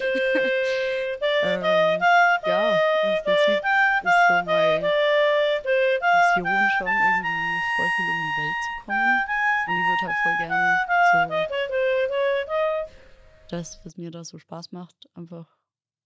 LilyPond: \new Staff \with { instrumentName = "clarinet" } { \time 4/4 \tempo 4 = 149 c''2. d''4 | dis''4 f''4 dis''2 | d''4 g''4 f''4 dis''4 | d''2 c''4 f''4 |
g''4 a''4 ais''2~ | ais''2 g''4 gis''4 | ais''4 gis''4 fis''4 f''4 | dis''8 cis''8 c''4 cis''4 dis''4 | }